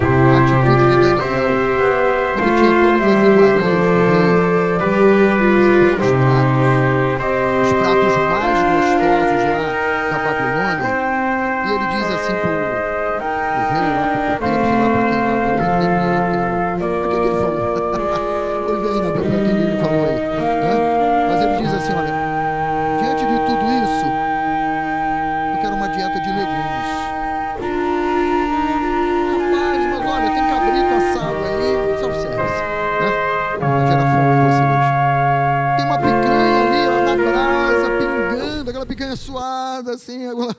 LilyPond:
<<
  \new Staff \with { instrumentName = "flute" } { \time 4/4 \tempo 4 = 50 c''8 d''8 e''4 f''8 e''8 d''4~ | d''4 c''4 dis''4 f''4 | g''2 dis''4 g''4 | f''2 d''2 |
dis''4 f''4 g''2~ | g''2. ais''4~ | ais''8 gis''8 g''4 dis''2 | f''2. cis''4 | }
  \new Staff \with { instrumentName = "trumpet" } { \time 4/4 g'4 c''2. | b'4 g'4 c''4. ais'8~ | ais'4 c''2 ais'4 | c''4 a'4 ais'2~ |
ais'1~ | ais'1~ | ais'2. c''4 | cis''2 c''4 ais'4 | }
  \new Staff \with { instrumentName = "viola" } { \time 4/4 e'8 f'8 g'4 f'8 g'8 a'4 | g'8 f'8 dis'4 g'4 f'4 | dis'2.~ dis'8 d'8 | c'4 f'2. |
dis'4. d'8 dis'2~ | dis'2. f'8. dis'16 | f'4 dis'8 f'8 g'4 gis'4~ | gis'2 f'2 | }
  \new Staff \with { instrumentName = "double bass" } { \time 4/4 c4 c'8 b8 a8 g8 f4 | g4 c4 c'4 d'4 | dis'4 c'4 gis4 dis'4 | a4 f4 ais4 gis4 |
g8 dis8 ais4 dis2~ | dis2 dis'4 d'4~ | d'4 dis'4 dis4 gis4 | cis2 a4 ais4 | }
>>